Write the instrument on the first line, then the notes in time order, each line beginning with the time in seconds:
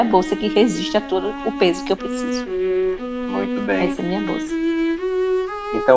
viola
0.00 D#4
0.96 C#4
1.98 B3
2.46 F#3
2.98 B3
3.69 C#4
3.98 D#4
4.49 E4
4.98 F#4
5.47 G#4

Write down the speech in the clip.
a bolsa que resiste a todo o peso que eu preciso. Muito bem. Essa é a minha bolsa. Então,